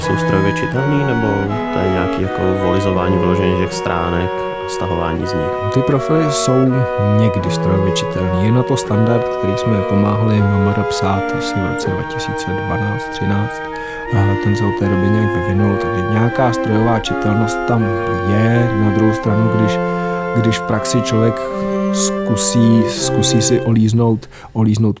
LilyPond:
<<
  \new Staff \with { instrumentName = "clarinet" } { \time 4/4 \tempo 4 = 81 gis''4 fis''4 e''4 dis''4 | cis''2. dis''4 | e''4 dis''4 cis''2 | dis''2 f''2 |
g''2~ g''8 gis''8 ais''4 | gis''4 g''2 f''4 | g''2 f''2 | e''4 d''2 c''4 | }
  \new Staff \with { instrumentName = "saxophone" } { \time 4/4 b'4 ais'4 gis'4 fis'8 b'8~ | b'4 ais'2 b'4 | cis''4 b'2 ais'4 | b'2. ais'4~ |
ais'1 | c''4 cis''4 c''8 ais'8 gis'4 | cis''4 c''2.~ | c''2 b'4 g'4 | }
  \new Staff \with { instrumentName = "viola" } { \time 4/4 dis'4 cis'4 b8 cis'8 dis'4 | gis'4 fis'2.~ | fis'2 gis'4 fis'4~ | fis'2 gis'4 d'4 |
dis'2. f'4~ | f'2 e'4 f'4~ | f'4 e'4 a'2 | g'2~ g'8 f'8 e'4 | }
  \new Staff \with { instrumentName = "double bass" } { \time 4/4 e4 fis4 gis8 ais8 b4 | f4 fis2 b4 | ais4 b4 e4 fis4 | b4 ais4 gis4 ais4 |
dis2 dis'4 d'4 | c'4 ais4 c'4 cis'8 c'8 | ais4 c'4 f2 | c'4 g2 c4 | }
>>